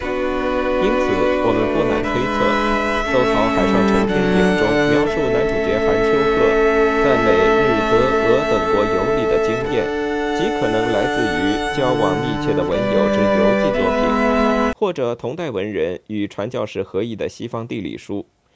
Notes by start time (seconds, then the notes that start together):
0.00 B3 D4 F#4 B4
1.56 A3
2.03 G#3 B4 E5
3.04 A3 C#4 A4
3.57 G3
4.07 F#3 D4 F#5
4.55 D3
5.06 A3 C#4 E5
9.65 D4 F#5
11.71 D3
12.71 G3 B4 D5
13.72 G#3 B3 E5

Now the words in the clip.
因此，我们不难推测，邹涛《海上陈天影》中描述男主角韩秋鹤在美日德俄等国游历的经验，极可能来自于交往密切的文友之游记作品，或者同代文人与传教士合译的西方地理书，